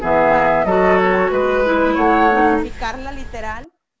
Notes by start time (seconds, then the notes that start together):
0.00 E3 B3 G#4 E5
0.64 F#3 F#4 A4 D#5
0.97 C#5
1.30 G#3 B4
1.64 E4
1.94 A3 C#5 F#5
2.32 D#4